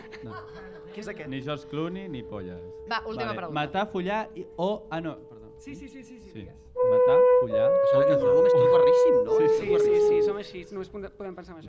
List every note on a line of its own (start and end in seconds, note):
0.00 6.75 A4
6.75 7.47 B4
7.49 8.20 C#5
8.20 9.27 B4
9.27 9.63 A4
9.65 10.36 G#4